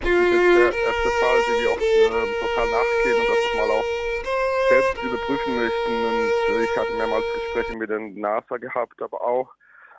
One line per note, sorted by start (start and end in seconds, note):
0.04 0.71 F4
0.71 1.77 A#4
1.79 2.11 A4
2.11 4.23 A#4
4.24 4.94 C5
4.95 7.74 A#4